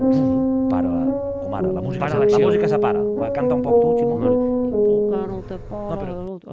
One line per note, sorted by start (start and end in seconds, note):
0.00 1.05 C4
1.05 1.57 C#4
1.58 2.11 F#3
2.11 3.16 G#3
3.16 3.39 C#4
3.39 3.65 B3
3.67 4.20 A#3
4.22 4.71 B3
4.71 5.24 G#3